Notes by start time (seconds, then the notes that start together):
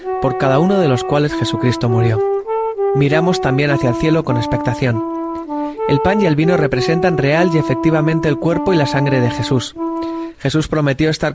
0.00 F#4
1.24 E4
1.84 F#4
2.12 G4
2.44 A4
2.74 G4
3.04 F#4
3.63 E4
4.23 D4
4.87 E4
5.45 D4
5.74 A4
6.39 G4
6.68 F#4
7.28 E4
8.46 D4
9.72 E4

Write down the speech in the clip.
por cada uno de los cuales Jesucristo murió. Miramos también hacia el cielo con expectación. El pan y el vino representan real y efectivamente el cuerpo y la sangre de Jesús. Jesús prometió estar